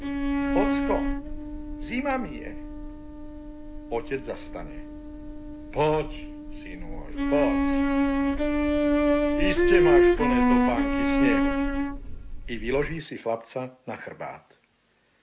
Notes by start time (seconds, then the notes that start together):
0.00 C#4
1.19 D4
7.16 C#4
8.37 D4
9.56 F4
10.18 B3
10.75 C#4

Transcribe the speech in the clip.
Ocko, zima mi je. Otec zastane. Poď, syn môj, poď. Iste máš plné topánky snehu. I vyloží si chlapca na chrbát.